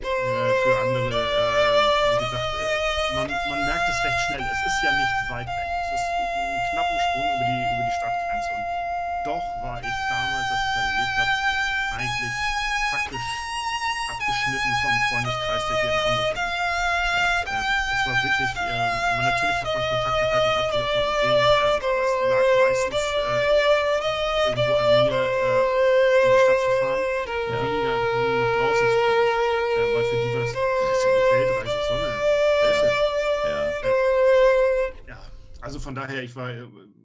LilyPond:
\new Staff \with { instrumentName = "violin" } { \time 4/4 \tempo 4 = 55 c''4 d''4 dis''4 f''4 | g''4 f''2.~ | f''4 g''2 gis''4 | ais''4 gis''4 dis''4 f''4 |
g''4 f''4 dis''4 d''4 | c''4 d''4 dis''8 d''8 c''4~ | c''4 ais'2. | c''4 d''2 c''4 | }